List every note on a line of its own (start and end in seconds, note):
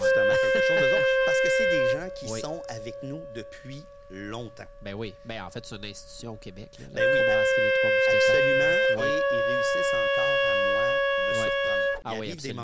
0.00 1.98 C5
1.98 6.97 C#5
6.97 8.97 C5
8.97 11.97 C#5